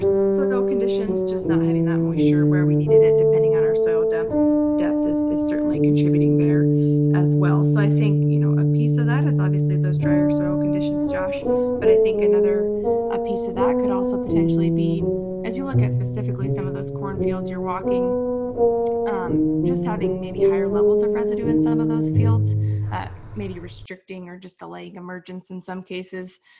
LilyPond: \new Staff \with { instrumentName = "tuba" } { \time 4/4 \tempo 4 = 84 g4. fis8 e4 d4 | a2 d'2 | d1~ | d2 d'4. cis'8 |
b8 a8 gis4 ais4 b4 | e4 fis4 b,4 cis4 | fis4 b4 ais4 dis8 f8 | fis8 g8 gis4 dis4 gis,4 | }